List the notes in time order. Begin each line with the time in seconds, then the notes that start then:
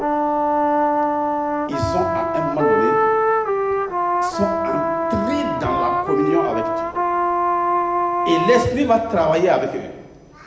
0.00 D4
1.70 E4
2.58 A4
3.45 G4
3.89 F4
4.32 E4
5.63 F4
6.06 G4
6.51 E4
6.94 F4